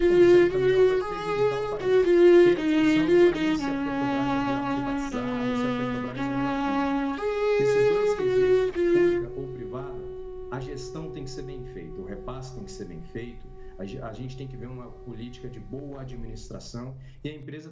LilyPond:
\new Staff \with { instrumentName = "viola" } { \time 4/4 \tempo 4 = 117 f'4 fis'4 gis'4. fis'8 | f'4 dis'4 f'8 dis'8 cis'4~ | cis'2 b2 | cis'2 gis'2 |
fis'4 f'4 fis'2~ | fis'1~ | fis'1~ | fis'1 | }